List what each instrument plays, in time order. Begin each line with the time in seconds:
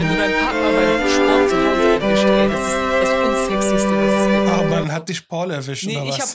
0.00 cello D#4, viola D#4, violin A#4 G5
0.49 cello A3, violin C5 F5
0.98 cello B3, viola D4, violin G4
1.49 cello C4, viola E4, violin E5
1.74 viola F4, violin A4
2.00 cello G3, viola G4, violin B4 D5
2.48 cello C4, violin C5 E5
3.48 cello G3, violin B4 D5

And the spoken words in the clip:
wenn du deinen Partner beim Sport zu Hause erwischt, ey, das ist das unsexyste, was es gibt. Ah, man hat dich Paul erwischt nee, oder ich was?